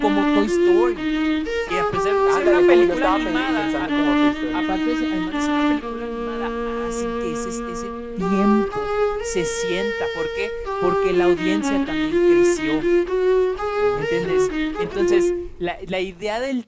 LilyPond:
\new Staff \with { instrumentName = "viola" } { \time 4/4 \tempo 4 = 124 d'4 f'4 dis'4 ais'8 gis'8 | g'4 f'4 dis'2 | d'4 dis'2 d'4 | ais1~ |
ais4 g'4 gis'4 ais'4~ | ais'2 g'4 f'8 dis'8 | cis'8 dis'8 f'4 dis'8 f'8 fis'4 | gis'4 ais'8 fis'8 dis'8 gis'16 fis'16 f'4 | }